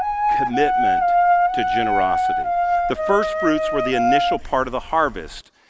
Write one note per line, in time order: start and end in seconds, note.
0.00 0.49 G#5
0.51 1.00 F#5
1.00 1.47 F5
1.47 2.43 F#5
2.43 2.92 F5
2.94 3.91 D#5
3.91 4.40 F5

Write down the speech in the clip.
commitment to generosity. The first fruits were the initial part of the harvest.